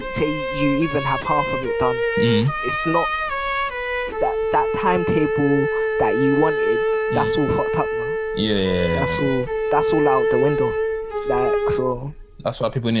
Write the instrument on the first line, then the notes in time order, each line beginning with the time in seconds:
viola
0.00 C5
0.81 C#5
1.24 C5
1.64 A#4
2.47 D#5
3.30 C#5
3.69 B4
4.11 A4
8.64 B4
9.46 A4
11.10 G#4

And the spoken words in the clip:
say you even have half of it done Mm, it's not that that timetable that you wanted that's all fucked up now yeah, that's all that's all out the window like so That's why people need